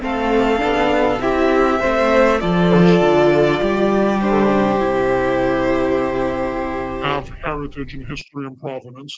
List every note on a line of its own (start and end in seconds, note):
0.00 0.61 A3
0.00 0.58 C4
0.00 1.22 A4
0.00 1.21 F5
0.58 1.19 B3
0.58 1.18 D4
1.19 1.79 C4
1.19 1.80 E4
1.19 1.79 G4
1.19 2.40 E5
1.79 2.42 A3
1.79 2.41 C4
1.79 2.39 C5
2.40 3.01 F3
2.40 4.21 F4
2.40 3.60 A4
2.40 4.20 D5
3.01 3.60 D3
3.60 4.80 G3
3.60 7.21 G4
4.20 4.79 D4
4.20 7.20 C5
4.79 7.21 C3
4.79 7.19 E4